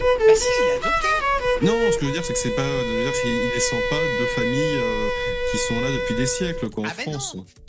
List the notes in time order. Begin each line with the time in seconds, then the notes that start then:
0.00 B4
0.19 A4
0.40 B4
0.81 E5
1.02 D#5
1.20 C#5
1.39 B4
1.61 A#4
2.03 B4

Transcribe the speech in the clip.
Bah si, il est adopté. Non, ce que je veux dire, c'est que c'est pas, je veux dire, qu'il il descend pas de familles euh, qui sont là depuis des siècles, quoi, en Ah ben France.